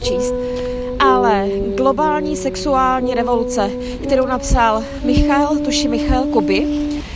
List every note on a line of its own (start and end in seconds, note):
0.01 1.00 B3
1.00 1.96 G3
1.96 2.96 F#3
2.99 3.99 B3
4.03 5.00 C#4
5.00 7.00 D4